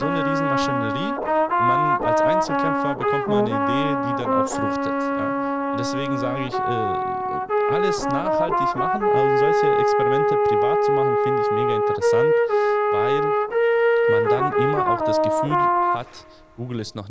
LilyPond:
\new Staff \with { instrumentName = "trombone" } { \time 4/4 \tempo 4 = 120 cis'2~ cis'8 dis'8 f'4 | dis'4 cis'4 gis'8 gis8 cis'4~ | cis'8 c'8 cis'2.~ | cis'4 fis'2 gis'4 |
cis'8 dis'8 f'8 fis'8 gis'2~ | gis'1 | ais'4 gis'2 ais'4~ | ais'8 gis'16 fis'16 gis'8 fis'16 f'16 dis'4 f'4 | }